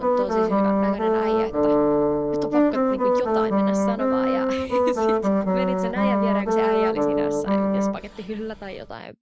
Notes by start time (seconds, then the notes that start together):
0.00 B3
0.28 A3
0.48 G3
0.97 A3
1.52 D3
2.50 D4
2.73 C4
2.97 B3
3.24 A3
3.49 G3
3.96 C4
4.69 B3
4.95 A3
5.22 G3
5.45 F#3
5.95 G3
6.45 A3
6.94 D3
7.45 G3